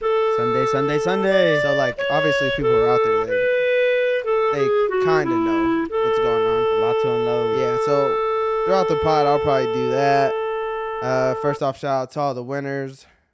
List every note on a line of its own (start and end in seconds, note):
0.01 1.28 A4
1.28 1.94 D5
1.97 2.61 C#5
2.61 3.26 A4
3.27 4.24 B4
4.24 4.56 A4
4.56 4.88 G#4
4.88 5.21 F#4
5.22 5.87 E4
5.89 11.59 A4